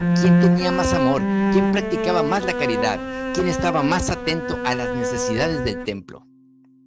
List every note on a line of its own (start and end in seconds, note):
0.00 0.58 F3
0.59 1.16 C4
1.16 1.75 G3
1.77 2.36 A3
2.39 2.94 B3
2.94 4.11 C4
4.11 5.86 B3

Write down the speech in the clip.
¿Quién tenía más amor? ¿Quién practicaba más la caridad? ¿Quién estaba más atento a las necesidades del templo?